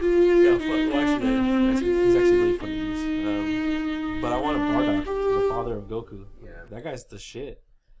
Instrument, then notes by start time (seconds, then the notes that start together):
viola
0.00 F4
0.59 D#4
0.91 D4
1.20 C4
1.81 F4
2.61 D#4
4.42 D4
5.05 G4